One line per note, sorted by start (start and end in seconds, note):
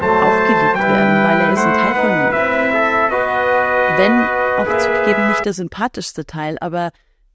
0.00 0.77 F#3
0.00 0.78 A3
0.00 0.78 C5
0.00 0.74 A5
0.74 1.55 G3
0.74 1.96 E4
0.74 1.56 B4
0.74 1.52 G5
1.55 1.91 A3
1.55 1.93 C5
1.55 2.31 F#5
1.91 2.30 B3
1.91 2.34 D#4
1.91 2.71 B4
2.31 3.10 C4
2.31 3.10 E4
2.31 3.09 E5
2.73 3.11 A4
3.09 4.66 B3
3.09 4.65 F#4
3.09 5.44 B4
3.09 4.65 D#5
4.65 5.06 A#3
4.65 5.43 G#4
4.65 5.44 E5
5.06 5.44 G#3